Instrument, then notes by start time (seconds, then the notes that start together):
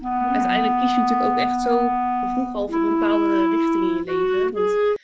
clarinet
0.00 B3
2.69 E4
4.04 F#4
4.52 G#4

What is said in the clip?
Ja. uiteindelijk kies je natuurlijk ook echt zo vroeg al voor een bepaalde richting in je leven. Want